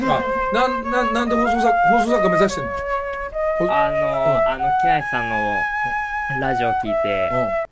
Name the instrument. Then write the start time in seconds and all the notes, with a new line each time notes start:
flute
0.00 C5
0.83 C#5
1.25 D#5
1.45 F5
1.55 F#5
1.65 F5
2.06 D#5
2.48 C#5
3.31 D#5
4.13 E5
4.57 F#5
4.97 G#5
6.42 F#5
6.84 E5